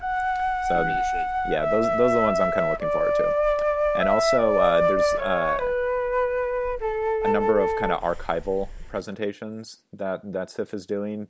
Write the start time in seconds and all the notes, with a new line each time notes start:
0.00 F#5
1.58 E5
2.79 D5
3.99 E5
4.38 D5
5.18 C#5
5.58 B4
6.80 A4